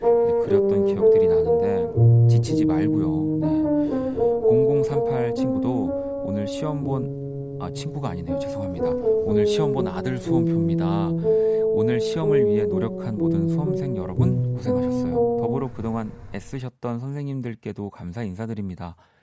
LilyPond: \new Staff \with { instrumentName = "tuba" } { \time 4/4 \tempo 4 = 123 ais4 g4 a4 ais4 | ais,4 dis2 dis'8 d'8 | c'8 ais8 a4 ais4 c'4 | cis'2 cis2~ |
cis4 cis'4 b8 a8 gis4 | fis4 e2 a4~ | a4 gis4 fis4 e4 | fis4 b,4 b4 ais4 | }